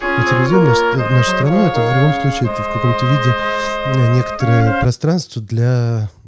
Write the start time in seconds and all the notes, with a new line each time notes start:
0.00 C#4 F4 G#4 C#5
0.25 C4
0.50 A#3 A#4
0.95 G#3 G#4 C5 D#5
1.25 F#3
1.45 F3 C#5 F5
1.72 D#3
1.93 C#3
2.43 G#3 C5 D#5
4.38 C#4 C#5 F5
4.65 C5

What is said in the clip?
материализуем наш, нашу страну, это в любом случае это в каком-то виде э, некоторое пространство для